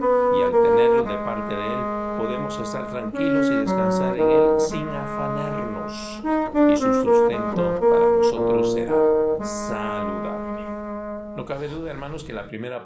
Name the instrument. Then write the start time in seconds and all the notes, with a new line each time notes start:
bassoon
0.00 B3
0.51 A#3
1.04 G#3
3.12 C#4
3.65 F#3
4.16 D#3
4.69 G#3
6.23 D#4
6.53 D4
6.79 C4
7.04 A#3
7.31 G#3
7.54 F3
7.80 A#3
8.35 A#2
8.87 D#3
9.38 G#3